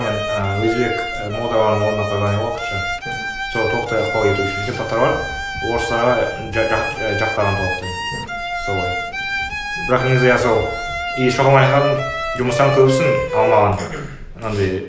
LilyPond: \new Staff \with { instrumentName = "violin" } { \time 4/4 \tempo 4 = 140 dis''4 f''2 dis''4~ | dis''2 f''4 g''4~ | g''4 f''2 g''4~ | g''2.~ g''16 gis''8.~ |
gis''16 g''4 gis''4 ais''4 f''8.~ | f''4~ f''16 g''4 gis''4 g''8.~ | g''16 f''2~ f''8. d''4 | e''4 d''4 c''4 b'4 | }